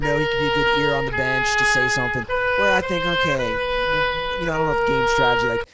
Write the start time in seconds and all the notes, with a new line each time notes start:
0.02 A#4
1.11 G#4
2.28 B4
2.81 C5
3.38 B4
4.53 A#4